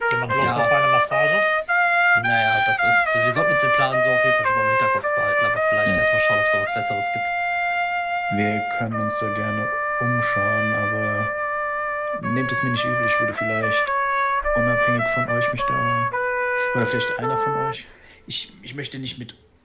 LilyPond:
\new Staff \with { instrumentName = "trumpet" } { \time 4/4 \tempo 4 = 108 ais'8 c''8 d''4 dis''4 f''4 | g''4 f''8 dis''8 d''4 dis''4 | c''4 d''4 dis''2 | f''1 |
d''1~ | d''2 cis''4 d''4 | e''8 d''8 cis''4 d''4 e''8 d''8 | cis''4 b'2 a'4 | }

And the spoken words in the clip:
Jemand Lust Ja. auf eine Massage? Naja, das ist. Wir sollten uns den Plan so auf jeden Fall schon mal im Hinterkopf behalten, aber vielleicht Ja. erstmal schauen, ob es da was Besseres gibt. Wir können uns da gerne umschauen, aber nehmt es mir nicht übel, ich würde vielleicht unabhängig von euch mich da. Oder vielleicht einer von euch. Ich, ich möchte nicht mit